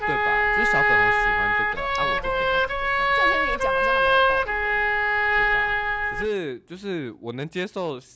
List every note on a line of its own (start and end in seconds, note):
0.00 1.76 G#4
1.76 2.21 C#5
2.23 2.67 C5
2.68 3.58 C#5
3.59 4.45 C5
4.45 6.24 G#4